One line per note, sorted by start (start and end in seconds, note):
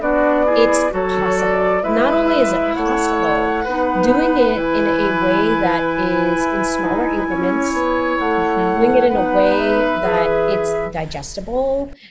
0.00 0.91 B3
0.00 0.45 D4
0.00 0.46 F#4
0.00 0.92 D5
0.45 0.90 E4
0.45 0.91 G#4
0.90 1.82 F#3
0.90 1.80 F#4
0.90 1.83 A4
0.90 1.37 C#5
1.37 1.83 D5
1.82 2.73 G#3
1.82 3.64 E4
1.82 2.74 B4
1.82 2.74 E5
2.74 3.66 A3
2.74 3.64 C#5
2.74 4.56 F#5
3.64 4.56 B3
3.64 4.53 D#4
3.64 7.27 B4
4.53 6.37 E3
4.53 9.07 E4
4.53 8.18 G#5
6.37 6.81 E4
6.81 7.27 D#4
7.30 7.72 C#4
7.30 9.09 C#5
7.72 8.18 B3
8.18 9.10 A3
8.18 9.55 F#5
9.09 10.01 B3
9.09 10.00 D#4
9.09 10.91 B4
9.57 10.93 E5
10.00 10.92 E3
10.00 10.91 G#4